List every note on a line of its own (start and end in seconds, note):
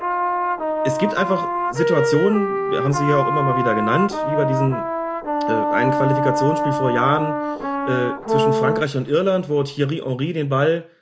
0.00 0.58 F4
0.58 1.16 D#4
1.16 1.74 F4
1.75 2.32 A#4
2.32 2.91 G4
2.93 4.10 F4
4.12 4.69 D#4
4.69 5.24 E4
5.24 7.59 D4
7.61 8.20 C#4
8.26 8.85 A3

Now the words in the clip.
Es gibt einfach Situationen, wir haben sie ja auch immer mal wieder genannt, wie bei diesem äh, einen Qualifikationsspiel vor Jahren, äh, zwischen Frankreich und Irland, wo Thierry Henry den Ball